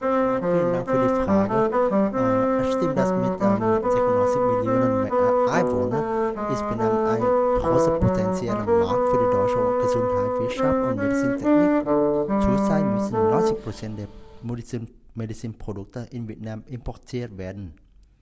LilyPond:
\new Staff \with { instrumentName = "bassoon" } { \time 4/4 \tempo 4 = 142 c'4 f4 c'4 g8 a8 | b8 g8 c'2 fis4 | g8 a8 b2 c'4 | b4 b,4 a4 gis4 |
a4 b4 e4 fis4 | gis8 ais8 b2.~ | b4 c'4 cis'4 d'4 | d4 g2 a4 | }